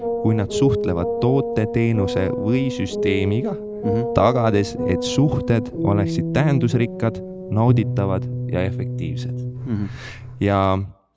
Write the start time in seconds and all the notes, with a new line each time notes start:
0.00 A#3
0.48 G#3
0.97 A#3
1.93 B3
2.90 G#3
3.82 A#3
4.76 B3
5.74 E3
6.70 F#3
7.66 B2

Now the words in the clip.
kui nad suhtlevad toote, teenuse või süsteemiga mm, -hmm. tagades, et suhted oleksid tähendusrikkad, nauditavad ja efektiivsed mm. -hmm. ja